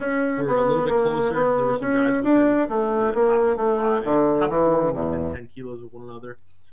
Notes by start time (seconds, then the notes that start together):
0.00 C#4
0.47 B3
0.88 A#3
1.33 B3
1.80 C#4
2.23 D4
2.69 A3
3.14 A#3
3.56 A3
4.04 D3
4.49 E3
4.93 E2